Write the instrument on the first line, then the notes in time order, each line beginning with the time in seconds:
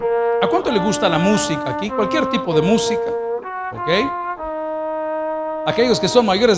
trombone
0.00 A#3
0.67 D4
1.88 C4
2.48 A#3
3.43 F#4
3.75 F4
4.38 D#4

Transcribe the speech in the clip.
¿A cuánto le gusta la música aquí? Cualquier tipo de música, ¿ok? Aquellos que son mayores